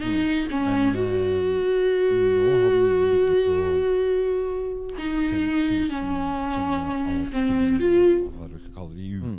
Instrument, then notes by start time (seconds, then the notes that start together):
viola
0.00 D#4
0.50 C#4
0.94 F#4
4.98 D#4
5.89 C#4
7.32 C4
7.79 F4